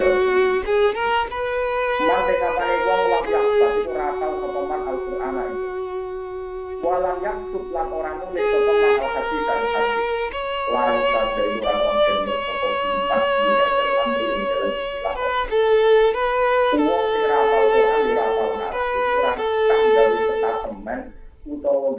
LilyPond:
\new Staff \with { instrumentName = "violin" } { \time 4/4 \tempo 4 = 93 fis'4 gis'8 ais'8 b'2 | ais'4 gis'4 fis'2~ | fis'1~ | fis'4 gis'4 ais'2 |
cis''2 d''4 cis''4~ | cis''2.~ cis''8 b'8 | a'4 b'4 a'2~ | a'4 b'4 a'2 | }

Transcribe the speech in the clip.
lo. Man tekapane wong lam yakbat itu rakal sopaman Al-Qur'an itu. Walam yaktub lan orang nulis sopaman al-hadis dan hadis. lalu saja itu orang-orang jenis sopo iman di hadal amri yang dalam istilah perkara. Uang sing rapal Quran yo rapal ngerti, ora tak gawe statemen utawa